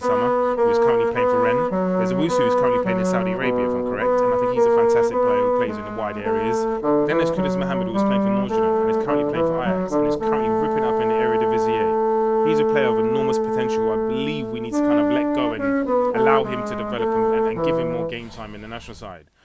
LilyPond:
\new Staff \with { instrumentName = "bassoon" } { \time 4/4 \tempo 4 = 106 b4 ais4 b4 fis4 | b4 fis4 b,4 b4 | ais4 b4 gis4 a4 | d8 e8 fis4 g4 a4 |
d8 e8 fis8 d8 a2~ | a1~ | a2 d'4. cis'8 | b8 a8 gis4 a4 e4 | }